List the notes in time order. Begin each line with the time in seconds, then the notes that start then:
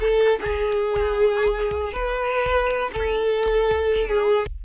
0.00 A4
0.40 G#4
1.93 B4
2.93 A4
4.08 G#4